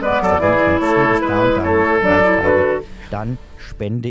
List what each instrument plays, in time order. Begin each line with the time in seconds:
0.00 bassoon G#3, clarinet B3, oboe B4, flute D5
0.20 bassoon F#3, oboe A4
0.37 bassoon E3, clarinet E4, oboe G#4
0.78 bassoon A3, oboe A4, flute C#5
1.20 bassoon G#3, flute B4, oboe B4
1.62 bassoon A3, oboe A4, flute C#5
2.01 bassoon F#3, clarinet D4, flute D5
2.22 clarinet E4
2.41 bassoon D3, clarinet F#4, flute B4